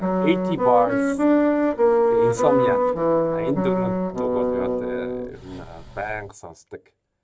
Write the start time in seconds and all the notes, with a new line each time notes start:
0.00 F#3
0.56 B3
0.86 C#4
1.17 D4
1.76 A#3
2.35 B3
2.94 E3
3.54 F#3
4.12 B2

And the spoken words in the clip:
80 bars insomnia а энэ дөрөв дууг бол би бол э, ер нь байнга сонсдог.